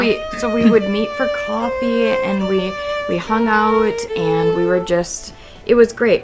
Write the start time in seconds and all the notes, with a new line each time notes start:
0.00 D#5
0.80 D5
1.60 C5
2.40 D5
3.26 A#4
4.08 A4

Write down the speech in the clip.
we so we would meet for coffee and we we hung out and we were just it was great.